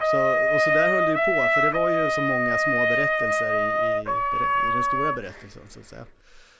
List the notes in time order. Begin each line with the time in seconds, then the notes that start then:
0.00 D#5
1.14 E5
1.73 D#5
4.05 C#5